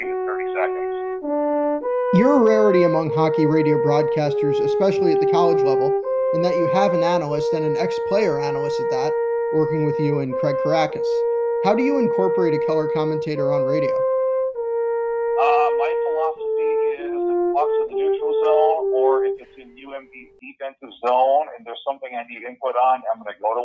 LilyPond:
\new Staff \with { instrumentName = "horn" } { \time 4/4 \tempo 4 = 99 fis'2 d'4 b'4 | c''4 ais'2 gis'4 | g'2 c''2 | ais'1~ |
ais'4 c''4 ais'2~ | ais'2 c''2 | ais'2. a'4 | f'4 a'8 g'8 a'4 g'4 | }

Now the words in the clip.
even 30 seconds. You're a rarity among hockey radio broadcasters, especially at the college level, in that you have an analyst and an ex-player analyst at that working with you and Craig Karakis. How do you incorporate a color commentator on radio? Uh, my philosophy is if the puck's in the neutral zone or if it's in UMD's defensive zone and there's something I need input on, I'm going to go to